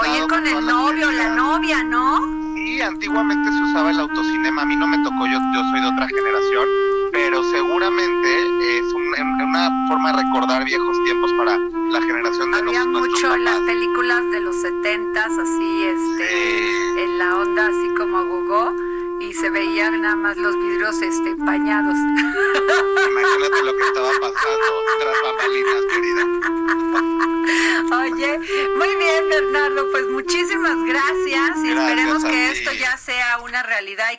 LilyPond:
\new Staff \with { instrumentName = "clarinet" } { \time 4/4 \tempo 4 = 59 dis'2. d'4 | dis'8 d'8 c'4 g'4 f'4~ | f'4 c'4. f'4 e'8 | f'2. e'4 |
f'2. e'4 | f'8 e'8 d'4 g'2 | a'4 g'8 f'8 e'2 | g'4.~ g'16 f'16 e'8 fis'16 e'16 dis'4 | }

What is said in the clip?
Oye, con, el novio, la novia, ¿no? Sí, antiguamente se usaba el autocinema, a mí no me tocó, yo, yo soy de otra generación, pero seguramente es una forma de recordar viejos tiempos para la generación de Había mucho en las películas de los setentas, así, este, en la onda así como Gogo, y se veían nada más los vidrios este, empañados. Imagínate lo que estaba pasando tras bambalinas, querida. Oye, muy bien, Bernardo, pues muchísimas gracias y esperemos que esto ya sea una realidad y